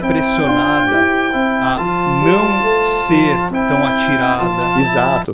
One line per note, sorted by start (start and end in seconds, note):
0.00 0.45 C4
0.00 0.43 E4
0.00 5.25 C5
0.00 1.77 G5
0.45 0.90 D4
0.45 0.87 F4
0.87 1.34 E4
0.87 1.31 G4
1.32 1.77 C4
1.32 1.75 E4
1.77 2.20 F3
1.77 3.51 F4
1.77 3.51 A5
2.20 2.62 G3
2.62 3.06 A3
3.09 3.49 F3
3.49 4.36 C4
3.49 4.38 E4
3.49 4.38 G5
4.38 5.25 F3
4.38 4.82 F4
4.38 5.25 A5
4.82 5.25 E4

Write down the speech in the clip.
pressionada a não ser tão atirada. Exato.